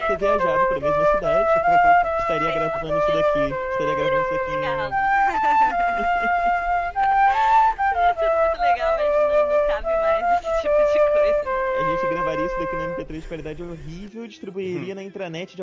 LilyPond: \new Staff \with { instrumentName = "flute" } { \time 4/4 \tempo 4 = 147 e''8 d''8 c''4 d''4 e''4 | f''4 e''2 d''4~ | d''8 c''2.~ c''8 | g''4 a''4 f''2~ |
f''4 g''4 a''4 g''8 f''8 | e''4 f''8 e''8 d''2 | e''4 f''8 e''8 d''2 | c''1 | }